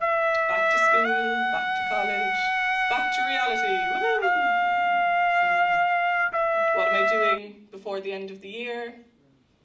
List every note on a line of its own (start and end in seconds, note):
0.00 1.04 E5
1.04 4.20 F#5
4.22 6.32 F5
6.33 7.38 E5